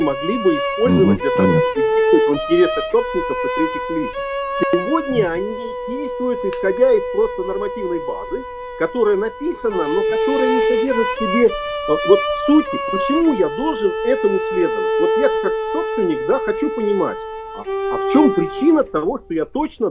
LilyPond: \new Staff \with { instrumentName = "violin" } { \time 4/4 \tempo 4 = 102 cis''2 b'4 a'4 | dis''4 b'2 cis''4~ | cis''4 b'2.~ | b'1~ |
b'8 a'2 b'8 cis''8 d''8~ | d''4. cis''4 a'4.~ | a'1~ | a'2 g'2 | }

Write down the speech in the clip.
могли бы использовать для того, чтобы действовать в интересах собственников и третьих лиц. Сегодня они действуют, исходя из просто нормативной базы, которая написана, но которая не содержит в себе э, вот сути, почему я должен этому следовать. Вот я как собственник, да, хочу понимать, а, а в чем причина того, что я точно